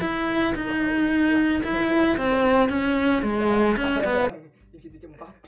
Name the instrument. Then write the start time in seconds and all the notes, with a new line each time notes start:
cello
0.00 E4
0.55 D#4
1.63 E4
2.17 C4
2.69 C#4
3.22 G#3
3.76 C#4
4.04 B3